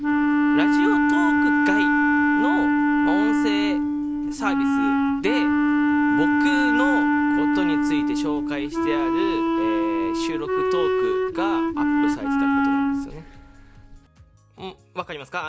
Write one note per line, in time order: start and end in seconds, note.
0.00 4.35 D4
4.37 5.22 C#4
5.22 8.70 D4
8.71 10.43 E4
10.43 11.30 F#4
11.32 11.72 E4
11.72 12.16 D4
12.20 13.07 C#4